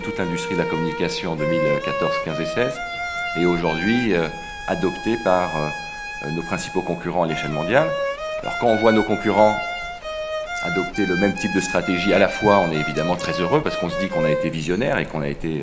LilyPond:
\new Staff \with { instrumentName = "violin" } { \time 4/4 \tempo 4 = 132 ais'2. c''4 | cis''4 dis''4 f''2 | g''4 gis''2.~ | gis''1 |
f''8 dis''8 cis''4 dis''8 f''8 fis''4 | f''2 dis''4 f''4 | g''4 gis''4 f''4 g''4 | f''8 dis''8 cis''4 dis''8 cis''8 c''4 | }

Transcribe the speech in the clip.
toute l'industrie de la communication en 2014, 15 et 16, et aujourd'hui euh, adopté par euh, nos principaux concurrents à l'échelle mondiale. Alors quand on voit nos concurrents adopter le même type de stratégie, à la fois, on est évidemment très heureux parce qu'on se dit qu'on a été visionnaire et qu'on a, été,